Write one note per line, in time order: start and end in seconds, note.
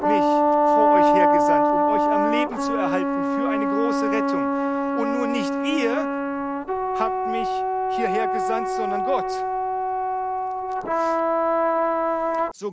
0.00 2.50 D4
2.55 6.67 C#4
6.67 10.83 F#4
10.86 12.52 E4